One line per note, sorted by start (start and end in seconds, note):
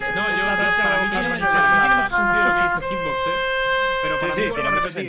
0.00 1.39 G#4
1.40 2.09 G4
2.10 2.80 F4
2.81 4.53 C5
4.53 4.87 D5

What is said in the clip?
No, yo, para, mí tiene, mucho sentido lo que dice Hitbox, ¿eh? Pero para mí vuelvo tiene a mucho repetir.